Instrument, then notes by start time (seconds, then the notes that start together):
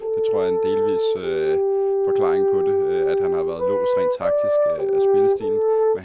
horn
0.00 A4
1.22 G4
3.57 B4
4.21 D5
4.78 G4
5.39 A4